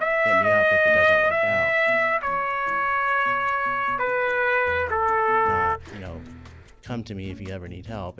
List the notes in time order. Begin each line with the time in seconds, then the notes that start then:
0.00 E5
0.43 D#5
1.30 E5
2.22 C#5
3.99 B4
4.90 A4